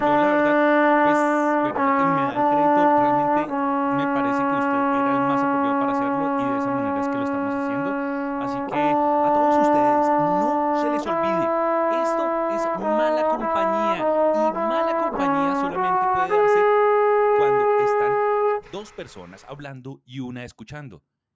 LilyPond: \new Staff \with { instrumentName = "trombone" } { \time 4/4 \tempo 4 = 103 d'2. cis'4 | d'2 cis'2~ | cis'1~ | cis'2. d'4~ |
d'2. e'4~ | e'2 dis'4 e'4 | dis'4 e'4 cis'4 fis'4 | gis'1 | }